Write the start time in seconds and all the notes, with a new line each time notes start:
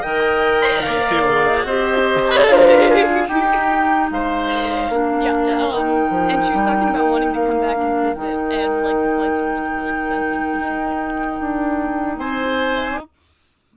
0.00 D#3 A#4 D#5 G5
0.81 A#3 D5 F5
1.27 G#4
1.63 C4 G4 C5 D#5
2.46 D4 F4 A#4 F5
2.89 G#4
3.27 D#4 G4 G5
4.10 G#3 C5 F5
4.89 A#3 D4 A#4
5.71 D#3 D#4 G5
6.09 F3
6.53 G3
6.93 D#3
7.33 A#3 F5
7.74 D4
8.14 D#3 D#4 G5
10.59 D#4
11.39 D4
12.18 C4 C5 G#5